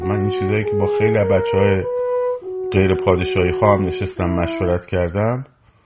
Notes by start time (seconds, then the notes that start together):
0.00 F#4
0.61 G#4
1.18 A#4
1.80 B4
2.42 F#4
4.16 E4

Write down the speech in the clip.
من این چیزهایی که با خیلی بچه های غیر پادشاهی خواهم نشستم مشورت کردم